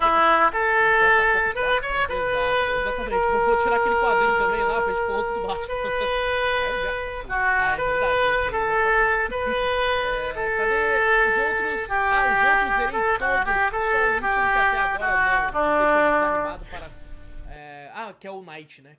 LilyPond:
\new Staff \with { instrumentName = "oboe" } { \time 4/4 \tempo 4 = 116 e'4 a'2 b'8 cis''8 | b'2 ais'2~ | ais'2. b'4~ | b'2 fis'4 b'4~ |
b'8 a'4. b'2 | a'2. g'4~ | g'4 a'8 fis'8 g'8 a'4 g'8~ | g'4 fis'4 d'2 | }